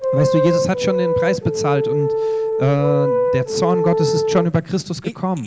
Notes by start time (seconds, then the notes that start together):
0.00 C5
0.71 B4
1.41 A4
2.78 B4
3.45 A4